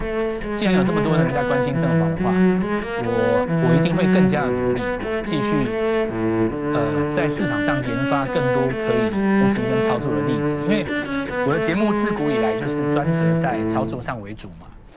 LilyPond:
\new Staff \with { instrumentName = "cello" } { \time 4/4 \tempo 4 = 138 a4 gis8 fis8 gis8 e8 b4 | e4 fis4 gis8 ais8 b4 | e4 fis4 b,4 b8 a8 | gis4 a4 a,4 d4~ |
d4 d'4 cis'4 b4 | a4 g4 a4 d4~ | d4 d'8 cis'8 b8 a8 gis4 | a4 d4 e4 a,4 | }